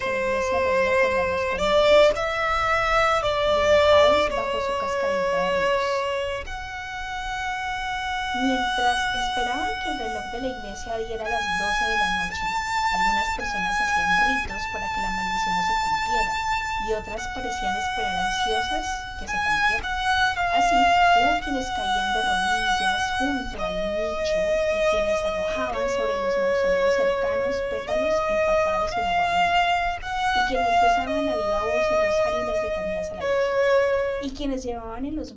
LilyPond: \new Staff \with { instrumentName = "violin" } { \time 4/4 \tempo 4 = 56 c''4. d''8 e''4 d''4 | cis''2 fis''2~ | fis''2~ fis''8 gis''4 a''8~ | a''8 gis''4 a''2~ a''8 |
fis''2 gis''8 fis''8 f''4 | fis''2 dis''2 | cis''2 dis''4 f''4 | fis''8 f''8 dis''2 cis''4 | }